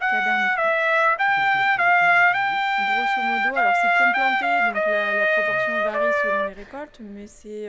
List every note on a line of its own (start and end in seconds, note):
0.00 0.57 F#5
0.57 1.16 E5
1.18 1.78 G5
1.78 2.33 F5
2.33 3.52 G5
3.55 4.13 F5
4.13 4.42 G5
4.42 4.72 F5
4.74 5.93 D#5
5.93 6.52 D5